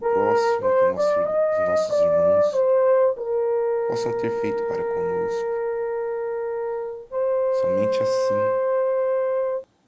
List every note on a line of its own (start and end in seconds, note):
0.01 0.61 A#4
0.61 0.93 C5
0.96 1.26 D5
1.26 1.89 D#5
1.89 2.52 D5
2.52 3.16 C5
3.17 7.11 A#4
7.11 9.63 C5